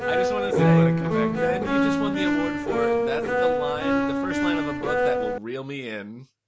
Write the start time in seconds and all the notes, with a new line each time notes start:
0.00 B3
0.56 E3
1.09 A3
1.35 B3
1.65 C#4
2.14 D4
2.70 A#3
3.26 B3
3.79 C#4
4.29 D4
4.86 B3